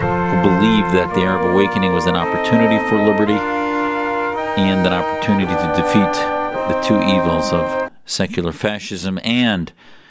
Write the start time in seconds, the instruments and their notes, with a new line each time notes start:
0.00 double bass F3, trombone F4, saxophone A4, trumpet C5
1.08 double bass A#3, saxophone A#4, trumpet D5
2.18 double bass C4, trombone D#4, saxophone A4, trumpet D#5
3.25 double bass D4, trombone F4, saxophone A#4, trumpet F5
4.32 double bass D#4, trombone D#4, trumpet G5
5.44 double bass B3, trombone D4, saxophone D5
6.52 double bass C4, trombone D#4, saxophone C5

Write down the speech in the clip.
who believe that the Arab awakening was an opportunity for liberty and an opportunity to defeat the two evils of secular fascism and